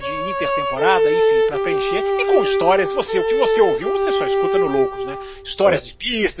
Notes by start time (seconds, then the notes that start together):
0.00 C#5
0.77 A4
1.52 G4
3.07 A4
3.80 G4